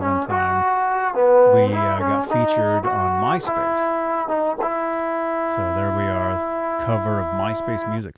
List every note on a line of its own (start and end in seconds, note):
0.00 0.29 C#4
0.30 1.14 F#4
1.14 1.71 B3
1.72 1.98 E4
1.98 2.27 C#4
2.30 2.83 D#4
2.83 3.40 F#4
3.46 4.28 E4
4.28 4.56 D#4
4.61 8.01 E4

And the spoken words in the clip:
one time, we uh, got featured on MySpace. So there we are, cover of MySpace Music,